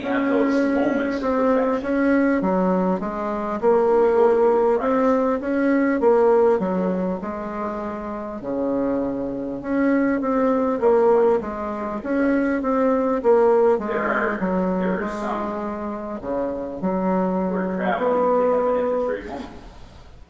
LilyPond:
\new Staff \with { instrumentName = "bassoon" } { \time 4/4 \tempo 4 = 100 cis'2 c'4 cis'4 | fis4 gis4 ais2 | c'4 cis'4 ais4 fis4 | gis2 cis2 |
cis'4 c'4 ais4 gis4 | cis'4 c'4 ais4 gis4 | fis4 gis2 cis4 | fis2 b2 | }